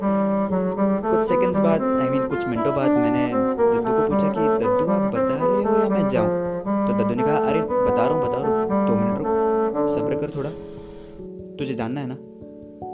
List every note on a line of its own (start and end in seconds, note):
0.00 0.49 G3
0.49 0.75 F#3
0.76 1.01 G3
1.02 1.26 A3
1.26 1.52 B3
1.52 1.78 G3
1.78 2.29 C4
2.29 2.55 F4
2.55 2.80 E4
2.80 3.30 D4
3.30 3.56 C4
3.56 3.82 A#3
3.83 4.09 A3
4.09 4.33 G3
4.33 4.59 A3
4.62 4.86 B3
4.86 5.11 G3
5.14 5.38 C4
5.38 5.62 B3
5.62 5.88 A3
5.88 6.13 G3
6.13 6.64 F3
6.64 7.15 G3
7.15 7.67 A3
7.67 8.41 B3
8.41 8.66 A3
8.68 9.19 G3
9.22 9.72 A3
9.72 10.23 D3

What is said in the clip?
कुछ सेकंड्स बाद आई I मीन mean, कुछ मिनटों बाद मैंने दद्दू को पूछा कि दद्दू आप बता रहे हो या मैं जाऊँ? तो दद्दू ने कहा अरे बता रहा हूँ बता रहा हूँ दो मिनट रुक सब्र कर थोड़ा। तुझे जानना है ना?